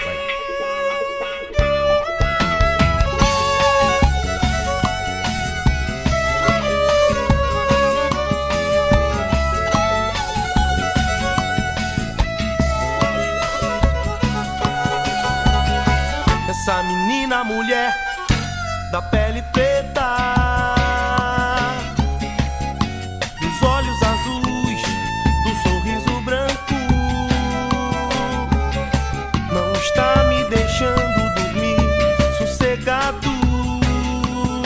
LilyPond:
\new Staff \with { instrumentName = "violin" } { \time 4/4 \tempo 4 = 59 cis''4. d''8 e''4 cis''4 | fis''2 e''8 d''8 cis''4 | d''4 e''4 fis''2 | e''2 fis''2 |
a''4 g''4 f''2~ | f''2. ais''4 | a''2 g''2~ | g''4 d''4 e''4 d''4 | }